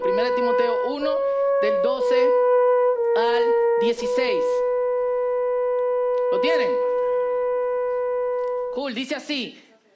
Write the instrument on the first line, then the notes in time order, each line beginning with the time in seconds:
horn
0.00 B4
0.99 C#5
1.97 B4
2.96 A#4
3.97 B4